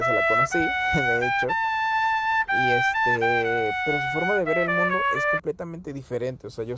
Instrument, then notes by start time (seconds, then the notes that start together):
trumpet
0.00 E5
0.50 F#5
1.21 G5
1.48 A5
2.47 G5
2.94 A5
3.20 G5
3.44 F#5
4.45 E5
4.67 D5
4.90 C#5
5.14 D5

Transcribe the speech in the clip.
eso la conocí, de hecho. Y este, pero su forma de ver el mundo es completamente diferente, o sea, yo